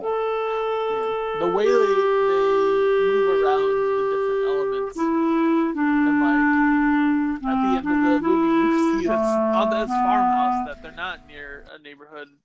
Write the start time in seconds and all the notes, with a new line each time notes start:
0.00 A4
1.63 G4
4.95 E4
5.73 D4
7.40 C4
7.82 D4
8.20 E4
9.04 A3
9.86 B3